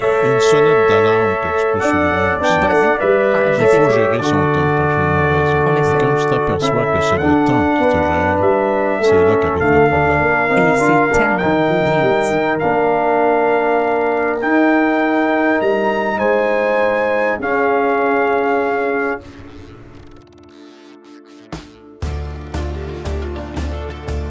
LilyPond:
<<
  \new Staff \with { instrumentName = "trumpet" } { \time 4/4 \tempo 4 = 100 e''2. fis''4 | g''8 fis''8 e''2 d''4~ | d''2. e''4 | fis''2 e''2 |
f''2. g''4~ | g''4 f''2. | g''2 ais''4 gis''4~ | gis''4 f''2. | }
  \new Staff \with { instrumentName = "horn" } { \time 4/4 cis''2. d''4~ | d''2 cis''4 a'4~ | a'1~ | a'4 b'2 a'4~ |
a'4 ais'2.~ | ais'1~ | ais'2. c''4~ | c''4 gis'2. | }
  \new Staff \with { instrumentName = "trombone" } { \time 4/4 a'1 | d'4 b'4 a'8 g'8 fis'4~ | fis'2. e'4 | d'2. cis'4 |
a8 d'4 dis'8 f'8 d'8 dis'4~ | dis'4 d'2. | dis'1~ | dis'4 cis'2. | }
  \new Staff \with { instrumentName = "tuba" } { \time 4/4 a2. d'8 cis'8 | b8 a8 g4 a4 d4~ | d2. cis'4 | d'4 b4 g4 a4 |
d4 ais8 c'8 d'8 ais8 dis8 f8 | g8 dis8 ais2. | dis'2 g4 gis4~ | gis4 cis'2. | }
>>